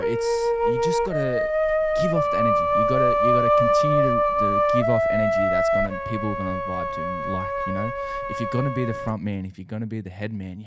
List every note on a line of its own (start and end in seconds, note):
0.00 1.07 A#4
1.09 2.14 D#5
2.14 4.81 D5
4.81 5.87 E5
5.88 9.10 C#5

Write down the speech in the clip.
It's you just gotta give off the energy. You gotta you gotta continue to, to give off energy that's gonna people are gonna vibe to. Him like you know, if you're gonna be the front man, if you're gonna be the head man, you